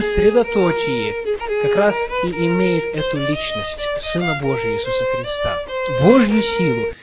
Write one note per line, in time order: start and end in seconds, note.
0.00 0.42 G#4
0.43 1.24 A#4
1.24 1.35 G#4
1.39 1.48 A#4
1.48 1.88 G#4
1.88 2.08 A#4
2.08 2.29 B4
2.32 2.94 A#4
2.97 3.15 C5
3.15 3.34 D5
3.34 3.76 D#5
3.78 3.99 D5
4.02 4.20 D#5
4.20 4.41 F5
4.43 4.83 A#4
4.83 5.24 C5
5.24 5.65 D5
5.68 6.28 C5
6.28 6.91 A#4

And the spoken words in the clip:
средоточии как раз и имеет эту личность Сына Божия Иисуса Христа, Божью силу